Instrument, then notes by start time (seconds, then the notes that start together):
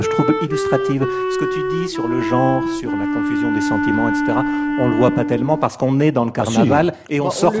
clarinet
0.00 A4
0.48 G4
0.98 F#4
1.90 E4
2.83 D4